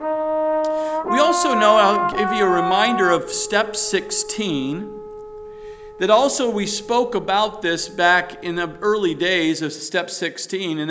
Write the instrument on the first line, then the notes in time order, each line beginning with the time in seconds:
trombone
0.00 D#4
1.07 F4
2.14 F#4
3.17 G#4